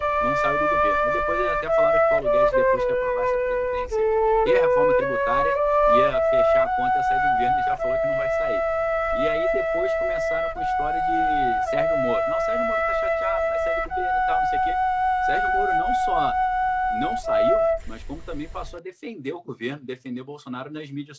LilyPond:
\new Staff \with { instrumentName = "flute" } { \time 4/4 \tempo 4 = 108 d''2. e''4 | d''8 c''8 b'2 a'4 | b'4 cis''4 d''4 e''4 | fis''2 e''2~ |
e''2. fis''4~ | fis''4 e''2.~ | e''4 fis''2.~ | fis''2. e''4 | }